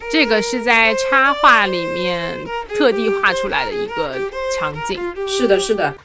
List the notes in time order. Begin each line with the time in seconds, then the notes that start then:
0.00 A#4
0.83 C5
1.24 D5
1.62 C5
2.45 A#4
2.68 G#4
2.90 G4
3.28 C5
3.50 A#4
3.71 G#4
3.88 A#4
4.12 G4
4.32 C5
4.74 A#4
4.95 F4
5.15 G4